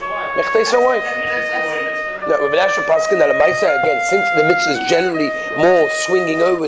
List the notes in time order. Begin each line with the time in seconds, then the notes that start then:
0.00 C#5
0.72 D#5
2.20 D5
2.95 D#5
3.67 F5
4.74 F#5
5.13 D#5